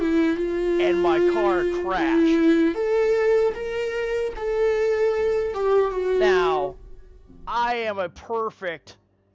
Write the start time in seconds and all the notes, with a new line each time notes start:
0.00 E4
0.36 F4
1.97 E4
2.75 A4
3.54 A#4
4.36 A4
5.53 G4
5.91 F#4